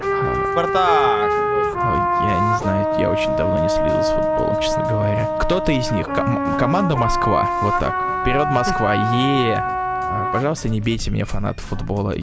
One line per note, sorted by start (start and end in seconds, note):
0.00 0.86 G4
0.86 1.73 G#4
1.73 2.60 F4
2.62 6.07 D#4
6.07 6.94 C#4
6.95 7.82 F4
7.83 10.43 F#4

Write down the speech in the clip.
А... Спартак, точно. Я не знаю, я очень давно не следил с футболом, честно говоря. Кто-то из них, ком- команда Москва, вот так. Вперед, Москва, е Пожалуйста, не бейте меня, фанат футбола.